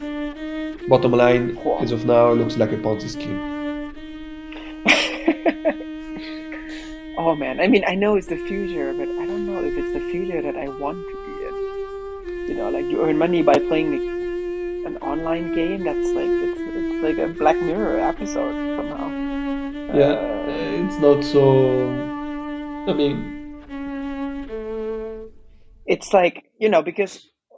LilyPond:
\new Staff \with { instrumentName = "viola" } { \time 4/4 \tempo 4 = 76 d'8 dis'8 f'4 dis'2 | d'4 dis'2.~ | dis'2~ dis'8 f'4.~ | f'4. g'2 f'8~ |
f'2. e'4 | f'4 e'4 f'8 e'8 d'4 | cis'4 d'2.~ | d'2 cis'4 a4 | }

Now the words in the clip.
bottom line Wow. as of now it looks like a ponzi scheme oh man, I mean, I know it's the future, but I don't know if it's the future that I want to be in. You know, like you earn money by playing an online game. That's like it's it's like a Black Mirror episode somehow. yeah Uh, it's not so i mean it's like you know because